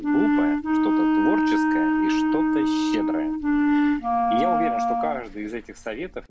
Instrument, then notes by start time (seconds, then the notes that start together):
clarinet
0.00 D4
0.61 D#4
3.39 D4
3.99 A#3